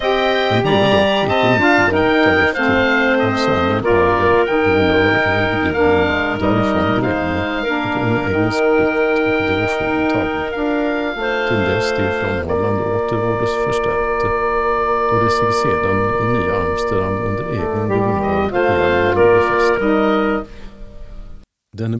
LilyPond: <<
  \new Staff \with { instrumentName = "oboe" } { \time 4/4 \tempo 4 = 94 g''4 ais''4 a''4 g''4 | f''4 dis''4 d''4 g''4~ | g''4 f''4 dis''4 f''4~ | f''4 g''2.~ |
g''8 f''2. d''8~ | d''1~ | d''1~ | d''8 dis''8 f''4 d''4 dis''4 | }
  \new Staff \with { instrumentName = "clarinet" } { \time 4/4 dis''4 d''4 dis''8 f''8 ais'4 | c''2 ais'2~ | ais'2. c''4 | ais'1~ |
ais'4. c''2 ais'8~ | ais'1~ | ais'1~ | ais'4 c''4 ais'2 | }
  \new Staff \with { instrumentName = "saxophone" } { \time 4/4 g'2~ g'8 f'8 dis'4 | c'2 f'4 dis'4~ | dis'4 d'4 dis'2 | d'4 dis'2.~ |
dis'8 f'2.~ f'8~ | f'1~ | f'1 | g'4 f'2 dis'4 | }
  \new Staff \with { instrumentName = "bassoon" } { \time 4/4 c'4 g4 c'8 d'8 dis'4 | a2 ais4 dis4 | dis'4 ais8 gis8 g4 gis4 | ais4 dis2 dis'4~ |
dis'8 d'4 a2 ais8~ | ais1~ | ais2.~ ais8 a8 | g4 a4 ais4 g4 | }
>>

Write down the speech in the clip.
Men blev dock icke mycket långt därefter av Samuel Argall, guvernör över Virginien, därifrån drevne och unge engelsk plikt och devotion tagne. Till dess de från Holland återvårdes förstärkte då de sig sedan i Nya Amsterdam under egen guvernör igen månde befästa. Denne